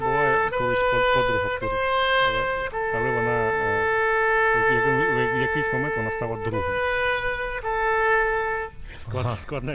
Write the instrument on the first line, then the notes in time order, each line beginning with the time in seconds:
oboe
0.00 A4
0.51 B4
1.61 C5
2.72 A4
6.52 B4
7.63 A4